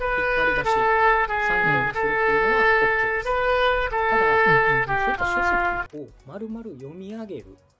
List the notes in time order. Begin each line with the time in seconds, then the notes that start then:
0.00 B4
0.64 A4
1.28 G#4
1.94 A4
3.25 B4
3.91 A4
4.87 G4
5.17 F4